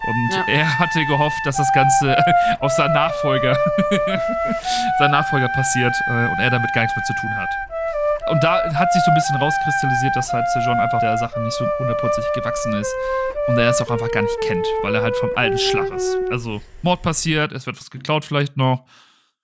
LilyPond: \new Staff \with { instrumentName = "flute" } { \time 4/4 \tempo 4 = 117 a''2. g''4 | f''4 e''4 d''2 | e''4 fis''4 g''2~ | g''2. e''8 d''8 |
e''4 f''4 g''2 | f''2 d''2~ | d''4 c''4 d''4 ais'4 | a'4 b'4 g'4 fis'4 | }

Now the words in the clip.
Und ja. er hatte gehofft, dass das Ganze aus seinem Nachfolger, sein Nachfolger passiert äh, und er damit gar nichts mehr zu tun hat. Und da hat sich so ein bisschen rauskristallisiert, dass halt Sir John einfach der Sache nicht so hundertprozentig gewachsen ist und er es auch einfach gar nicht kennt, weil er halt vom alten Schlag ist. Also Mord passiert, es wird was geklaut vielleicht noch.